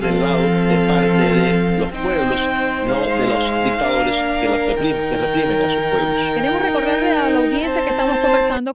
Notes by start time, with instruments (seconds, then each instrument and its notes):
0.00 cello F3, viola C4, violin A4 F5
1.90 cello C4, viola D#4, violin C5 G5
2.86 cello G#3, violin F5
3.79 cello A#3, viola D4, violin A#4
4.75 cello D#3, viola D#4, violin G5
6.65 cello D#4
7.60 cello C4, violin C5 A5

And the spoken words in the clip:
del lado de parte de los pueblos no de los dictadores que las reprimen, que reprimen a sus pueblos. Queremos recordarle a la audiencia que estamos conversando